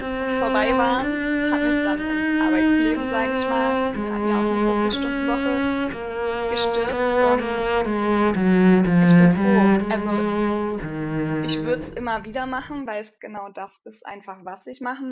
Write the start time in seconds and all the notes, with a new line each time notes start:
0.00 C4
1.01 D4
1.98 D#4
2.95 C4
3.95 G#3
4.92 C#4
5.91 A#3
6.91 B3
7.39 A#3
7.85 G#3
8.35 F#3
8.85 F3
9.36 G3
9.80 G#3
10.82 D#3